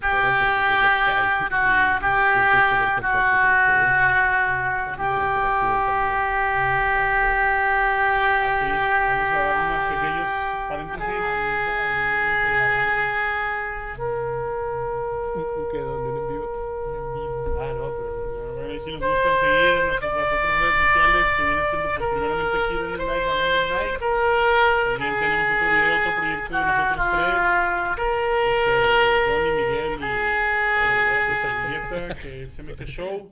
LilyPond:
\new Staff \with { instrumentName = "oboe" } { \time 4/4 \tempo 4 = 60 g'4. fis'8 g'4 fis'4~ | fis'4 g'2.~ | g'2. gis'4~ | gis'2 ais'2~ |
ais'2. c''4 | d''2 ais'4 c''4 | ais'4 gis'4. fis'8 f'4 | ais'2 gis'2 | }